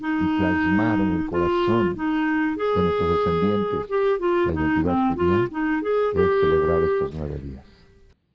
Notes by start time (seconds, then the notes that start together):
0.00 D#4
1.30 F4
1.95 D#4
2.56 G#4
3.89 G4
4.19 F4
4.52 D#4
4.83 C4
5.15 F4
5.50 D#4
5.82 G#4
6.13 G4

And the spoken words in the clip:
y plasmar en el corazón de nuestros descendientes la identidad judía es celebrar estos nueve días.